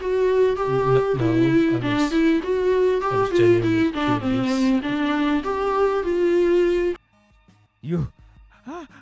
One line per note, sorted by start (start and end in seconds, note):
0.00 0.56 F#4
0.56 1.17 G4
1.20 1.80 E4
1.82 2.10 D4
2.10 2.40 E4
2.43 3.01 F#4
3.01 3.31 G4
3.31 3.61 F4
3.63 3.93 E4
3.93 4.20 D4
4.20 4.80 C4
4.82 5.43 D4
5.43 6.03 G4
6.03 6.94 F4